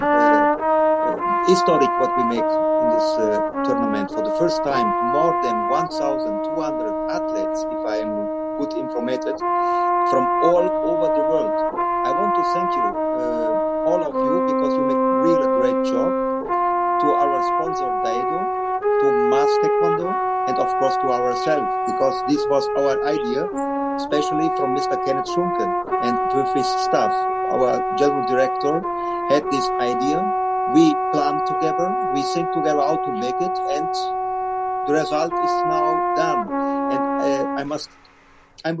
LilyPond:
\new Staff \with { instrumentName = "trombone" } { \time 4/4 \tempo 4 = 51 d'8 dis'8 f'4 dis'4 cis'8 dis'8 | f'4 dis'2. | f'4 dis'4 f'4 dis'4 | c'2 f'4 fis'4 |
gis'4 fis'2 gis'4 | cis'8 fis'4 f'8 fis'2~ | fis'8 f'8 fis'2.~ | fis'2 f'4 cis'4 | }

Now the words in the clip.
uh, uh, historic what we make in this uh, tournament. For the first time, more than 1,200 athletes, if I am good informated, from all over the world. I want to thank you, uh, all of you, because you make really a great job. To our sponsor, Daedo, to Mas Taekwondo, and of course to ourselves, because this was our idea, especially from Mr. Kenneth Schunken and with his staff. Our general director had this idea. We planned together, we think together how to make it, and the result is now done. And uh, I must, I'm